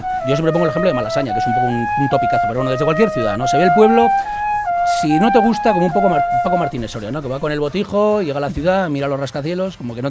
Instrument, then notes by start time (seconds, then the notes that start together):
flute
0.00 F#5
0.19 E5
0.41 D#5
1.03 E5
1.26 F#5
1.68 G#5
2.10 F5
2.54 D#5
3.39 F5
3.81 G5
4.23 G#5
4.64 F5
5.08 G5
5.51 G#5
5.90 F5